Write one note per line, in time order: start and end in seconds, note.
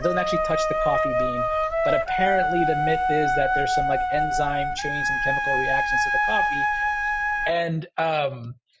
0.00 1.70 D#5
1.70 2.04 E5
2.05 4.77 F#5
4.77 7.50 G#5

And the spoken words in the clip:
It doesn't actually touch the coffee bean, but apparently, the myth is that there's some like enzyme change and chemical reactions to the coffee, and um,